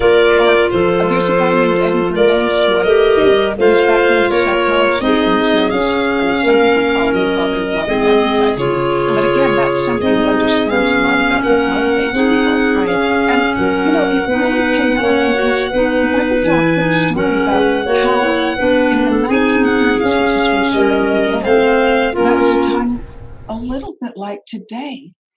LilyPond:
<<
  \new Staff \with { instrumentName = "violin" } { \time 4/4 \tempo 4 = 84 d''4 c''2 d''4 | dis''4 f''4 cis''4 dis''4 | f''2 dis''2 | cis''2 dis''4 f''4 |
fis''2 f''4 fis''4~ | fis''2. gis''4 | fis''2. gis''8 fis''8 | f''4 dis''4 f''4 ais'4 | }
  \new Staff \with { instrumentName = "clarinet" } { \time 4/4 ais'4 a'2 ais'4~ | ais'4 c''4 ais'4 gis'4~ | gis'4 ais'2 gis'4~ | gis'1 |
ais'4 gis'2 ais'4 | b'4 cis''4 b'2 | ais'8 b'8 cis''4 b'8. a'16 gis'4~ | gis'4 ais'4 c''4 f'4 | }
  \new Staff \with { instrumentName = "clarinet" } { \time 4/4 f'1 | g'4 f'2 dis'4 | cis'2. c'4 | f'2 dis'4 cis'4~ |
cis'4 dis'4 cis'2 | dis'4 cis'8 fis'8 dis'4 e'8 dis'8 | cis'4 fis'8 e'8 d'4 dis'4 | cis'2 c'4 cis'4 | }
  \new Staff \with { instrumentName = "tuba" } { \time 4/4 ais4 f2 ais4 | a8 g8 a4 ais4 c'4 | cis'4 ais4 fis4 gis4 | cis2 c'4 b4 |
ais4 c'4 cis'4 fis4 | b4 ais4 b4 e4 | fis8 gis8 ais4 b4 c'4 | cis'4 g4 a4 ais4 | }
>>